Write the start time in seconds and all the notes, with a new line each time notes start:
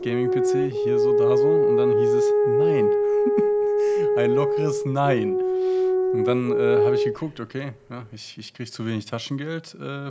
0.00 F#4
0.71 G#4
5.04 F#4
6.44 G#4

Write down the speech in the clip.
Gaming-PC, hier so, da so. Und dann hieß es Nein. Ein lockeres Nein. Und dann äh, habe ich geguckt, okay, ja, ich, ich kriege zu wenig Taschengeld äh,